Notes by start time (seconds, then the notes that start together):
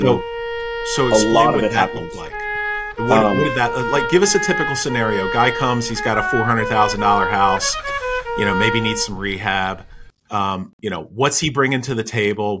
0.00 A#4
2.30 G#4
2.97 A#4
3.16 C5
3.60 A#4
4.21 G#4
4.88 A#4
5.95 G#4
6.11 F#4
6.57 B4
6.97 A#4
7.38 B4
7.60 C#5
7.72 D#5
7.82 C#5
8.01 B4
8.25 A#4